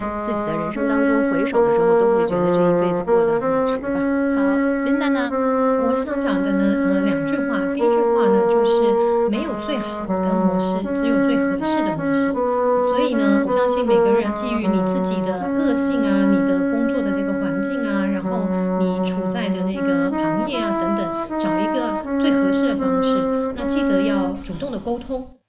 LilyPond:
\new Staff \with { instrumentName = "bassoon" } { \time 4/4 \tempo 4 = 79 gis4 cis'4 ais4 f4 | ais8 c'8 cis'2 c'4 | cis'2~ cis'16 ais4.~ ais16~ | ais16 gis4 fis4 cis'4 dis'8 cis'16~ |
cis'16 b4 cis'8 b8 ais8 gis8 fis8.~ | fis16 cis'2.~ cis'8. | fis2 cis'8 dis'8 e'4 | dis'4 cis'4 c'4 cis'4 | }